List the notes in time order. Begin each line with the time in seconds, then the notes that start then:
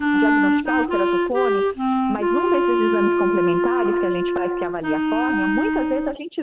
0.00 D4
0.64 D#4
0.87 F4
1.31 G4
1.74 C4
2.18 F4
4.81 D#4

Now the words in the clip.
diagnosticar o ceratocone, mas num desses exames complementares que a gente faz, que avalia a córnea, muitas vezes a gente